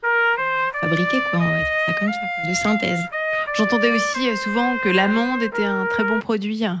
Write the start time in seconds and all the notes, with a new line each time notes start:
0.03 A#4
0.37 C5
0.73 D5
1.39 D#5
2.07 F5
3.11 D#5
3.46 D5
4.14 C5
5.53 A#4